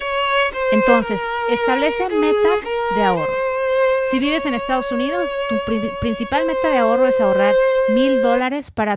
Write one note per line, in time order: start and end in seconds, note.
0.00 0.51 C#5
0.53 1.01 C5
1.01 2.06 A#4
2.10 2.62 G#4
2.64 3.16 A#4
3.16 4.21 C5
4.22 6.32 C#5
6.32 8.40 C5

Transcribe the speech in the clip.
Entonces, establece metas de ahorro. Si vives en Estados Unidos, tu principal meta de ahorro es ahorrar mil dólares para